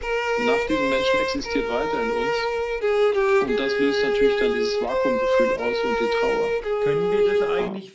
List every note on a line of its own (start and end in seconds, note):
0.01 0.68 A#4
0.68 1.37 C5
1.44 2.80 A#4
2.80 3.14 G#4
3.14 3.47 G4
3.47 4.87 G#4
4.88 5.57 C5
5.57 6.62 A#4
6.63 7.68 G#4